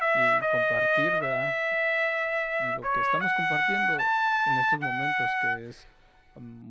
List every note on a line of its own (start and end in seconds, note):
0.00 0.40 E5
0.41 1.21 D#5
1.21 2.81 E5
2.82 3.20 C#5
3.20 3.98 F#5
3.98 4.78 A5
4.81 5.61 F#5